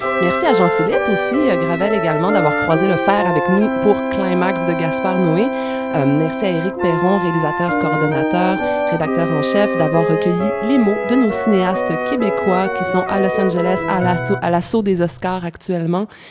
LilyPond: <<
  \new Staff \with { instrumentName = "trumpet" } { \time 4/4 \tempo 4 = 133 e''4 f''4 g''4 e''4~ | e''4 f''4 g''4 a''4 | g''1~ | g''2. a''4~ |
a''4 f''4 g''2 | dis''2. e''4~ | e''2 dis''4 e''4 | fis''4 dis''4 e''4 fis''4 | }
  \new Staff \with { instrumentName = "horn" } { \time 4/4 c''2 d''4 c''4 | e''4 d''4 c''2~ | c''1~ | c''1~ |
c''4 ais'4. c''8 d''4 | c''2. cis''4 | b'4 cis''4. b'4. | cis''4 b'2. | }
  \new Staff \with { instrumentName = "trombone" } { \time 4/4 g'4 a'4 g'2 | a'2 g'4 f'4 | e'1~ | e'2. f'4~ |
f'2 dis'4 d'4 | g'2 gis'2~ | gis'4 fis'2 gis'4 | fis'2 e'2 | }
  \new Staff \with { instrumentName = "tuba" } { \time 4/4 c'4 a4 b4 c'4 | cis'4 d'4 e'4 f'4 | c'1~ | c'2. f'4~ |
f'4 d'4 dis'4 b4 | c'2 gis4 cis'4 | gis4 ais4 b4 cis'8 b8 | ais8 fis8 b8 a8 gis8 e8 b,4 | }
>>